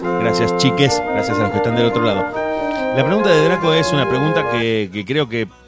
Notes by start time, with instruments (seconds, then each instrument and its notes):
0.00 tuba F3, trombone C4, horn A4, trumpet F5
0.85 tuba A#3, trombone D4, horn A#4
1.05 tuba C4, trombone D#4
1.27 tuba D4, trombone F4
1.48 tuba A#3, trombone D4
1.69 tuba C4, trombone D#4
1.90 tuba D4, trombone F4
2.12 tuba A#3, trombone D4
2.32 trombone D#4, tuba D#4, trumpet G5
2.57 tuba D4
2.75 tuba C4, horn C5
2.97 tuba A#3
3.15 tuba G#3, trombone F4, trumpet G#5
3.38 tuba G3
3.60 tuba A#3, horn C#5, trumpet G5
3.72 trumpet G#5
3.84 tuba F3
4.02 tuba G3, horn A#4
4.23 tuba G#3, horn C5
4.43 tuba A#3, horn D5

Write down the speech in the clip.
gracias chiques, gracias a los que están del otro lado. La pregunta de Draco es una pregunta que, creo que,